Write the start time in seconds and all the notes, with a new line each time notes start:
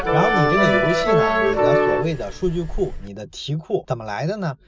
0.00 E3 A4 D5 F#5
0.32 D3
0.53 G3 B4 E5
0.80 E3
1.04 A3 A4 C#5
1.41 G4
1.53 D3 F#4 A4 D5